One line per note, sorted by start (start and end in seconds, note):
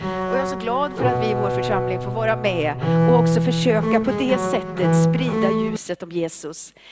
0.00 0.99 F#3
1.01 2.82 B2
2.82 3.80 E3
3.81 4.06 A3
4.07 4.29 G#3
4.29 4.78 F#3
4.80 5.29 E3
5.32 5.77 A3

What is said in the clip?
Och jag är så glad för att vi i vår församling får vara med och också försöka på det sättet sprida ljuset om Jesus.